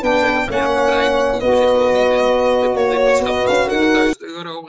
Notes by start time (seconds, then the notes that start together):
0.00 B3 D4 B4 G5
0.49 A#3 C#4 C#5 F#5
1.39 B3 F#4 B4 D#5
2.74 A#3 C#5
2.80 C#5
3.19 B3 D#5
3.25 B4
3.47 C#4 F5
3.67 D#4 A#4 F#5